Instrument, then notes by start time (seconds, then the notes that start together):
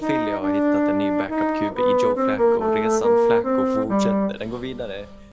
bassoon
0.00 D#4
0.41 D4
1.29 D#4
1.75 B3
2.15 C4
2.37 A#3
2.58 A3
3.01 A#3
3.43 C4
3.88 G3